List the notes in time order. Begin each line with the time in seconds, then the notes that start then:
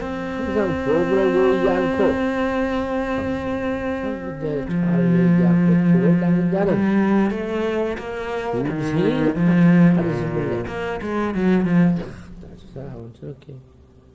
0.00 C4
4.68 F3
6.67 G3
7.30 A3
7.98 A#3
8.69 D#3
9.35 F3
9.98 A#2
10.67 A#3
11.01 G#3
11.34 F#3
11.65 F3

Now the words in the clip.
항상 도문을 여의지 않고 항상 근데 차를 여의지 않고 도를 닦는 자는 중생이 화, 환심을 낸다. 아, 저 사람은 저렇게